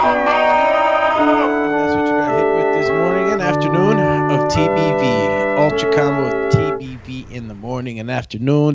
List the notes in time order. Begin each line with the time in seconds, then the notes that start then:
0.00 B3 F#4 D5 G5
0.58 C#4 E4
1.16 D4 A4 F#5
1.70 D4
2.27 A3 G4 E5
2.86 C#4
3.38 D3 D4 F#4 D5
4.54 G3 B4 E5
5.68 A3 C#4 A4
6.25 G4